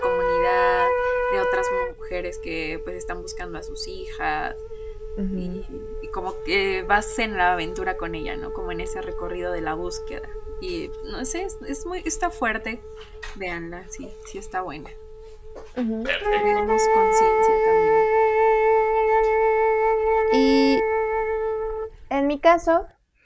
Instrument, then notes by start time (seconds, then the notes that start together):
flute
0.00 B4
1.90 A4
16.21 G#4
16.67 A4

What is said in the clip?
comunidad, de otras mujeres que pues están buscando a sus hijas. Uh -huh. y, y, como que vas en la aventura con ella, ¿no? Como en ese recorrido de la búsqueda. Y no sé, es, es muy, está fuerte. Véanla, sí, sí está buena. Uh -huh. Creemos conciencia también. Y en mi caso,